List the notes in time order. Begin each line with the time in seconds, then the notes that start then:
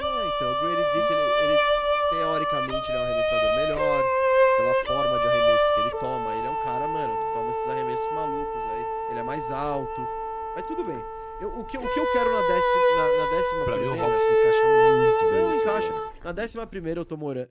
0.00 D5
2.69 D#5
3.77 C5
4.86 D5
5.92 A4
11.83 B4
13.96 A4